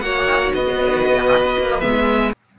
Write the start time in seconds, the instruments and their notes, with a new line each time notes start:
0.00 cello A#3, viola F#4, violin C#5 F#5
0.53 cello B3, violin B4 D#5
1.58 cello A#3
1.80 cello G#3, viola B3, violin E5